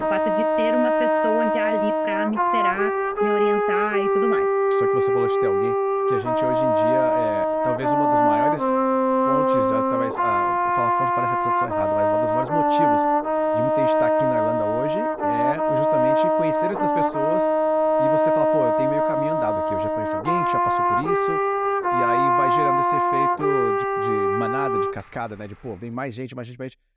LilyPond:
\new Staff \with { instrumentName = "trombone" } { \time 4/4 \tempo 4 = 77 dis'2. f'8 g'8 | gis'4 g'2. | dis'2 d'4 c'4~ | c'4 f'2 dis'4 |
d'4 dis'2~ dis'8 d'8 | dis'4. d'8 dis'2~ | dis'2 f'4 g'4 | f'2 g'2 | }